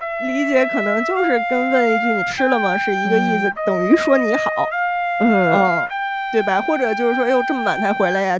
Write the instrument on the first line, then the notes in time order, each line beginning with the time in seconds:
trumpet
0.00 E5
1.15 F5
2.37 G5
3.56 D#5
4.71 F5
5.89 G5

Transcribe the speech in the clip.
理解可能就是跟问一句你吃了吗是一个意思，等于说你好。嗯。对吧？或者就是说，哎呦，这么晚才回来呀？